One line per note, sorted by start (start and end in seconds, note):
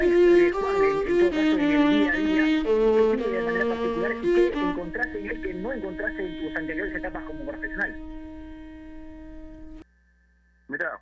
0.00 0.53 F4
0.53 1.06 G4
1.07 1.32 F4
1.32 1.58 D#4
1.58 2.11 D4
2.12 2.65 D#4
2.65 3.18 A3
3.19 4.23 A#3
4.23 4.50 F4
4.54 4.78 D4
4.78 9.82 D#4